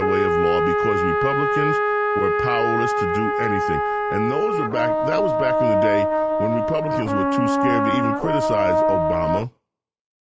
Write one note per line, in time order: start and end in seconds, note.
0.00 4.70 G#4
4.71 7.05 D#4
7.05 8.22 C#4
8.24 9.42 D#4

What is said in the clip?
way of law because Republicans were powerless to do anything. And those were back, that was back in the day when Republicans were too scared to even criticize Obama.